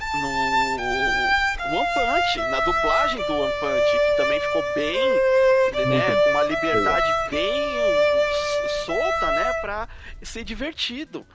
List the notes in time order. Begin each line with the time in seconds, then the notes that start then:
0.00 A5
0.78 G5
1.59 F5
2.37 E5
3.17 D5
4.93 C5
5.73 D5
6.49 E5
7.31 D5
8.88 E5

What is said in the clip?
No. One Punch, na dublagem do One Punch, que também ficou bem né, com uma liberdade boa. bem solta, né, para ser divertido.